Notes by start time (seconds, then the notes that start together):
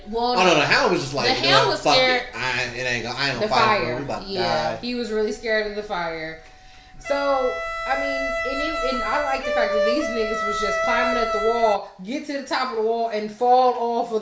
0.00 F#5
7.04 E5
9.42 D5
9.99 E5